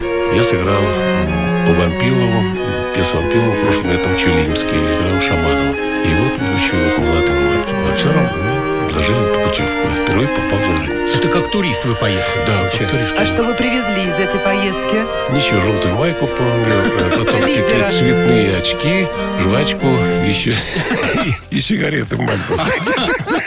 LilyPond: <<
  \new Staff \with { instrumentName = "violin" } { \time 4/4 \tempo 4 = 94 cis''4 dis''4 gis''4 ais''4 | gis''2 fis''4 dis''4 | f''4 gis''4 fis''4 f''4 | g''2 dis''4 f''8 g''8 |
gis''4 ais''2 f''4 | g''4 f''4 g''4 dis''4 | f''8 dis''8 d''2 c''4 | f''4 d''4 dis''4 f''4 | }
  \new Staff \with { instrumentName = "violin" } { \time 4/4 ais'4 c''4 cis''2 | dis''4 b'4 ais'4 gis'4~ | gis'2 ais'8 c''8 cis''4~ | cis''2 c''4 ais'4 |
c''4 ais'4 d''2 | dis''4 d''2 c''4~ | c''4 ais'2~ ais'8 g'8 | a'4 ais'2 a'4 | }
  \new Staff \with { instrumentName = "viola" } { \time 4/4 f'4 fis'4 gis'4 fis'4~ | fis'4 f'8 dis'8 cis'4 dis'4 | cis'4 dis'4 cis'8 dis'8 f'4 | ais4 g'4 gis'4 d'4 |
dis'4 f'4 ais'2~ | ais'2 g'2 | f'1~ | f'2 ais4 c'4 | }
  \new Staff \with { instrumentName = "cello" } { \time 4/4 ais4 gis8 fis8 f4 fis4 | b4 gis4 ais4 c'4 | cis'4 c'4 ais4. gis8 | g8 f8 dis4 gis4 ais4 |
c'4 d'4 ais2 | dis'4 ais4 b4 c'8 ais8 | a4 ais8 c'8 d'8 dis'8 f'4 | f4 ais4 g4 f4 | }
>>